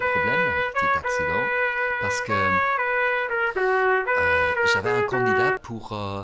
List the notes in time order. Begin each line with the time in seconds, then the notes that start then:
0.00 B4
0.74 C#5
1.04 B4
2.28 C#5
2.78 B4
3.29 A#4
3.55 F#4
4.05 B4
4.55 A#4
4.84 G#4
5.12 F#4